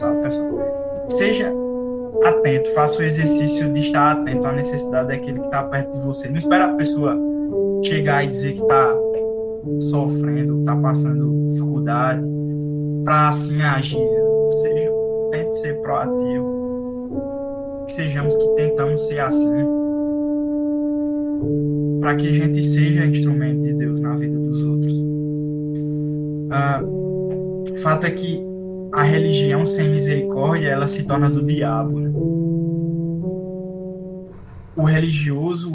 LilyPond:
\new Staff \with { instrumentName = "tuba" } { \time 4/4 \tempo 4 = 56 d'8 cis'8 b4 a4 d'4 | b4 cis'4 d'4 g4 | a4 d2.~ | d4 a2 b4 |
cis'4 a4 d'2 | d1~ | d4 fis2 g4~ | g4 d4 e4 fis4 | }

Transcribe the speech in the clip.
sabe, pessoal? Seja atento, faça o exercício de estar atento à necessidade daquele que está perto de você. Não espera a pessoa chegar e dizer que está sofrendo, está passando dificuldade, para assim agir. Seja, tente ser proativo. Que sejamos que tentamos ser assim. Para que a gente seja instrumento de Deus na vida dos outros. Uh, fato é que a religião sem misericórdia ela se torna do diabo, né? O religioso,